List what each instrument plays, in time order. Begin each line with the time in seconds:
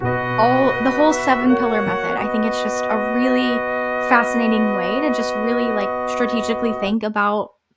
0.00 tuba B2, trombone F#4, horn B4, trumpet D#5
0.72 tuba B3
1.09 trumpet E5
1.45 tuba A#3, horn C#5, trumpet F#5
2.17 tuba B3, horn B4, trumpet D#5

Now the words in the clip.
all the whole seven pillar method. I think it's just a really fascinating way to just really like strategically think about